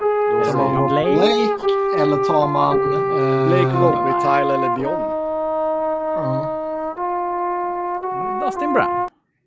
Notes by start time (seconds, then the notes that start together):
0.00 G#4
0.53 F4
1.03 G#4
1.62 G4
2.40 F4
2.69 G4
3.72 F4
4.82 D#4
6.95 F4
8.02 F#4
8.55 F4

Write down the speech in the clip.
Då Tar man Blake? Blake? eller tar man... Eh, Blake, Robbie, Tyler eller Dion. Ja, Dustin Brown.